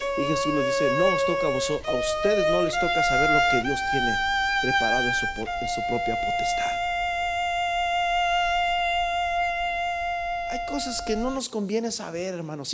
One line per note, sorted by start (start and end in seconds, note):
0.00 1.80 C#5
1.83 2.72 D#5
2.72 3.63 F5
3.63 5.45 G5
5.45 11.36 F5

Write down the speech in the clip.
Y Jesús les dice, no os toca a, vosotros, a ustedes, no les toca saber lo que Dios tiene preparado en su, en su propia potestad. Hay cosas que no nos conviene saber, hermanos.